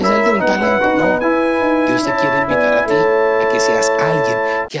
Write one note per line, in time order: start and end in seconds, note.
0.00 0.40 C#4
0.00 0.38 E4
0.00 0.41 A#4
0.00 0.40 E5
0.38 0.59 B3
0.38 0.58 D#4
0.38 2.04 B4
0.38 1.19 F#5
0.59 0.79 C#4
0.59 0.81 E4
0.81 1.02 D#4
0.81 1.01 F#4
1.01 1.21 B3
1.01 1.21 D#4
1.19 1.61 E4
1.19 4.68 E4
1.19 2.01 G#5
1.61 2.01 D#4
2.02 2.42 C#4
2.02 2.47 C#5
2.02 2.47 A5
2.47 2.85 B3
2.47 2.87 D5
2.47 2.88 G#5
2.85 4.68 A3
2.85 4.68 C#5
2.85 4.68 A5